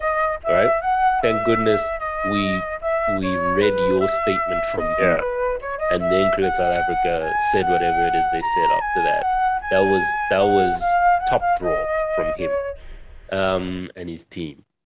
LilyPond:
\new Staff \with { instrumentName = "flute" } { \time 4/4 \tempo 4 = 150 dis''4 e''4 fis''4 e''4~ | e''4 dis''2 e''4 | cis''4 b'4 e''2 | dis''4 b'4 cis''8 dis''8 e''4 |
fis''2 gis''4 fis''4~ | fis''4 ais''4 gis''4 fis''4 | gis''2 fis''4 f''4 | fis''8 f''8 dis''2 cis''4 | }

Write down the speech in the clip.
Right? Thank goodness we we read your statement from you. Yeah. And then Cricket South Africa said whatever it is they said after that. That was that was top draw from him um, and his team.